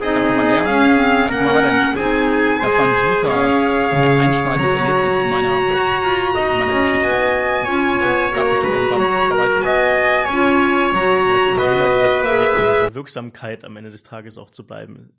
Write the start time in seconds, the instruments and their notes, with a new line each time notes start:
0.00 double bass C4, clarinet D#4, trumpet G#4, violin D#5
0.65 clarinet C#4, double bass C#4, violin F5
0.95 clarinet C4
1.27 double bass A#3, clarinet C#4, trumpet A#4, violin F#5
1.95 double bass C4, clarinet D#4, trumpet G#4, violin G#5
2.59 double bass G#3, clarinet G#4, trumpet C5
3.27 double bass C#4, trumpet C#5, violin F5
3.92 double bass C#3
4.56 double bass F#3, clarinet F#4, violin A#5
5.73 double bass F#4
6.02 double bass F4
6.34 double bass D#4, trumpet D#5
6.70 double bass C#4
7.02 double bass B3, violin G#5
7.64 double bass C#4, clarinet F4, trumpet C#5
8.00 double bass B3
8.30 double bass A#3, clarinet F#4, violin A#5
8.62 double bass G#3, trumpet B4
8.96 double bass F#3, trumpet C#5
9.31 trumpet A#4
9.60 double bass B3, trumpet D#5, violin G#5
10.25 double bass C#4, trumpet C#5
10.32 clarinet F4
10.92 double bass F#3, clarinet F#4, violin A#5
11.57 double bass B3, trumpet B4, violin D#5
12.21 double bass A#3, clarinet G#4, violin E5
12.57 double bass G#3